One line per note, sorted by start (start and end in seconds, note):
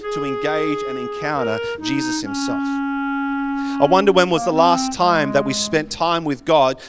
0.00 1.31 G#4
1.35 1.78 A#4
1.78 2.22 D#4
2.22 4.30 C#4
4.31 4.51 A#3
4.51 4.95 C4
4.95 5.83 G#3